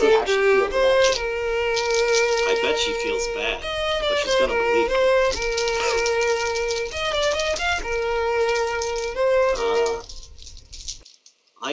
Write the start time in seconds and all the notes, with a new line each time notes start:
0.00 A4
0.26 G4
0.71 C5
1.15 A#4
3.61 D#5
4.02 D5
4.25 C5
4.47 A#4
4.88 C5
5.35 A#4
6.91 D#5
7.13 D5
7.34 D#5
7.58 F5
7.82 A#4
9.14 C5
9.56 A#4